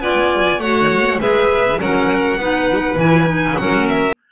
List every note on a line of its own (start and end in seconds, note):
0.00 0.59 B3
0.00 0.60 F4
0.00 0.61 D5
0.00 0.60 G#5
0.59 1.18 A3
0.59 1.19 F#4
0.59 1.20 C#5
0.59 1.19 F#5
1.19 1.79 G#3
1.19 1.79 G#4
1.19 1.79 B4
1.19 1.80 E5
1.79 2.36 F#3
1.79 2.38 C#4
1.79 2.39 A#4
1.79 2.99 F#5
2.36 2.96 B3
2.36 2.98 D#4
2.36 3.59 B4
2.96 3.55 E3
2.96 3.26 E4
2.96 3.57 G#5
3.26 3.55 D#4
3.57 4.13 F#3
3.57 4.13 C#4
3.57 4.13 A#4
3.57 3.87 F#5
3.88 4.13 E5